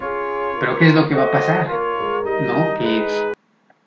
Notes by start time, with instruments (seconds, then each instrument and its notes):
0.00 tuba C#4, trombone F4, horn G#4, trumpet C#5
0.55 tuba A#3, horn A#4
1.10 tuba A3, trombone F#4, horn C5, trumpet D#5
1.67 tuba A#3, trombone F4, horn A#4, trumpet C#5
2.00 tuba G#3
2.23 tuba G3, trombone D#4, trumpet D#5
2.80 tuba G#3, horn G#4, trumpet B4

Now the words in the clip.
Pero ¿qué es lo que va a pasar? ¿no? Que